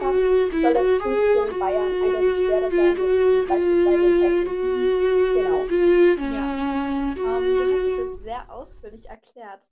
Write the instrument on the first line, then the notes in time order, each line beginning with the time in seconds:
viola
0.00 F#4
0.52 E4
0.75 F#4
0.99 G#4
1.50 F#4
2.71 F4
2.96 F#4
3.48 F4
4.45 F#4
5.69 F4
6.17 C#4
7.16 F#4